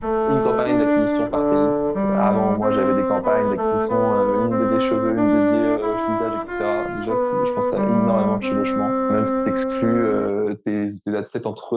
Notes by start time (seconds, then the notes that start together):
0.02 A3
0.65 D4
1.31 D3
1.94 G3
2.60 C4
3.23 B3
3.56 A3
3.88 B3
4.49 C4
5.15 D4
5.81 E4
6.47 F4
7.07 B3
7.76 G3
8.40 C4